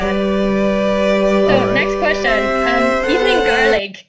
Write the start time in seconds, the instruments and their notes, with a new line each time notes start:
0.00 cello G3, viola G4, violin B4 D5
2.24 cello C4, violin C5 E5
3.02 cello B3, viola A4, violin F#5
3.46 cello A3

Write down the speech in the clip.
god. So All right. next question. Um, eating garlic